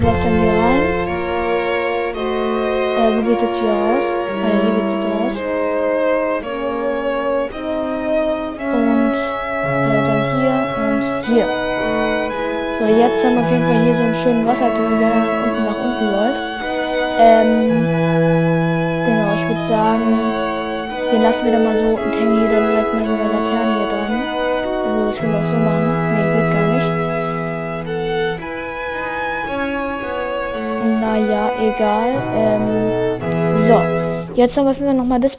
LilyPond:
<<
  \new Staff \with { instrumentName = "violin" } { \time 4/4 \tempo 4 = 56 c''4 cis''4 dis''4 cis''4~ | cis''4 c''4 cis''4 dis''4 | e''2~ e''8 fis''4 gis''8~ | gis''4. e''4 fis''4.~ |
fis''8 gis''2 fis''4.~ | fis''8 e''4 fis''2 e''8~ | e''2 fis''8 gis''4.~ | gis''8 fis''2~ fis''8 e''4 | }
  \new Staff \with { instrumentName = "violin" } { \time 4/4 a'4 ais'4 c''4 ais'4~ | ais'4 gis'2.~ | gis'2~ gis'8 b'4. | a'8 b'4 cis''2 b'8~ |
b'2 cis''16 dis''16 cis''4 b'8 | a'8 gis'4 cis''4 b'8 fis'8 gis'8~ | gis'2 a'8 b'4 cis''8~ | cis''4 b'4. a'8 gis'4 | }
  \new Staff \with { instrumentName = "horn" } { \time 4/4 f'2 fis'4 f'4 | e'4 dis'4 cis'4 dis'4 | cis'2~ cis'8 dis'4 e'8~ | e'2.~ e'8 dis'8~ |
dis'8 e'2. dis'8~ | dis'8 e'2 dis'4 b8~ | b2~ b8 e'4.~ | e'2 dis'4 b4 | }
  \new Staff \with { instrumentName = "double bass" } { \time 4/4 f4 ais4 a4 ais8 gis8 | g4 gis4 ais4 c'4 | cis'4 cis4 cis'8 b8 a8 gis8 | fis8 e4 a2 b8~ |
b8 e2 a4 b8~ | b8 cis'8 b8 a4 b4 e8~ | e2~ e8 e'8 dis'8 cis'8 | b8 a8 b4 b,4 e4 | }
>>